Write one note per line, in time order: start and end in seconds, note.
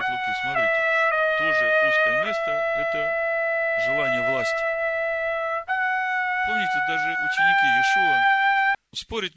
0.00 0.55 F#5
0.55 1.11 E5
1.11 2.24 D#5
2.24 5.64 E5
5.67 7.35 F#5
7.35 8.75 G5